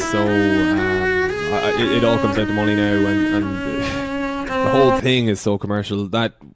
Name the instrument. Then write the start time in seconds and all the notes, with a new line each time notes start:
cello
0.00 E4
0.27 D#4
0.77 F#4
1.29 G#4
1.83 C#4
2.38 D#4
3.42 C#4
4.48 C4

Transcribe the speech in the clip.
so, um, it, it all comes down to money now, and and the whole thing is so commercial that